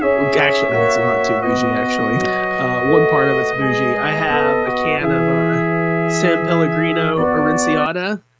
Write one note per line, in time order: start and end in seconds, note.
0.00 0.71 C#4
0.00 0.71 G#4
0.00 1.43 C#5
0.00 1.41 E5
0.71 1.44 A#3
0.71 3.57 F#4
1.41 2.14 B3
1.41 7.86 B4
1.41 4.99 D#5
2.14 2.85 F#3
2.87 3.56 A3
3.56 4.28 G#3
3.56 4.31 G#4
4.28 5.00 B3
4.28 4.65 A4
4.65 5.01 F#4
5.00 7.14 E3
5.00 7.16 G#4
5.00 7.16 E5
7.16 7.86 B3
7.16 7.86 F#4
7.16 7.86 D5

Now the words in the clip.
Actually, it's not too bougie. Actually, uh, one part of it's bougie. I have a can of uh, San Pellegrino Aranciata,